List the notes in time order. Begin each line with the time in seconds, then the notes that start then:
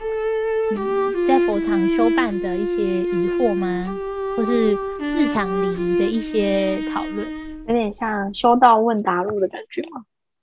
0.00 A4
0.76 G4
1.13 F4
1.52 E4
2.30 F4
3.86 G4
4.99 D4
5.36 G4
5.77 F4
6.13 D#4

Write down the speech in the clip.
嗯，在佛场修办的一些疑惑吗？或是日常礼仪的一些讨论，有点像修道问答录的感觉吗？